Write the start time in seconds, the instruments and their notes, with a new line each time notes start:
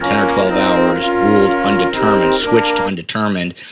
0.00 cello A#3, saxophone C#4, horn F4, trumpet A#4
0.47 cello C4, saxophone D#4
0.97 cello C#4, saxophone F4
1.91 cello C4, saxophone D#4, horn G4
2.41 cello A#3, saxophone D4, horn A#4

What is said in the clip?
10 or 12 hours, ruled undetermined, switched to undetermined.